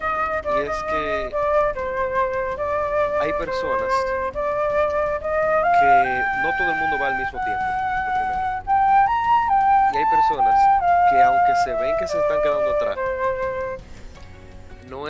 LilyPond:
\new Staff \with { instrumentName = "flute" } { \time 4/4 \tempo 4 = 139 dis''4 d''8 dis''4. d''4 | c''2 d''2 | c''2 d''2 | dis''4 f''4 g''2~ |
g''4 fis''2. | g''4 ais''4 g''4 a''4 | g''4 f''2 e''4 | d''2 c''2 | }